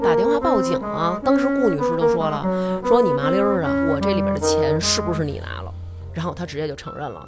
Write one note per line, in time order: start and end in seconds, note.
0.00 0.40 A#3
0.40 0.80 C4
0.80 1.20 G#3
1.21 1.77 C#4
1.77 1.97 B3
1.99 2.18 A#3
2.18 2.38 G#3
2.42 2.81 F#3
2.81 3.19 B3
3.19 3.59 C4
3.61 3.99 C#4
3.99 4.39 G3
4.40 4.80 D#3
4.81 5.21 G#3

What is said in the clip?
打电话报警啊！当时顾女士就说了：“说你麻溜儿啊，我这里边的钱是不是你拿了？”然后他直接就承认了。